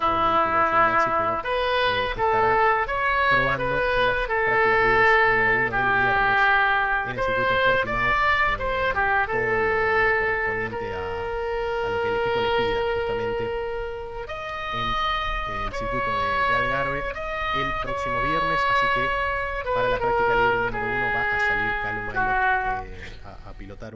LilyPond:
\new Staff \with { instrumentName = "oboe" } { \time 4/4 \tempo 4 = 84 e'2 b'4 a'4 | cis''4 b'4 a'2 | g'2 c''4 d''4 | c''8 g'8 a'2 ais'4~ |
ais'1 | dis''2 cis''2 | dis''4 cis''2~ cis''8 b'8 | ais'4 gis'2 fis'4 | }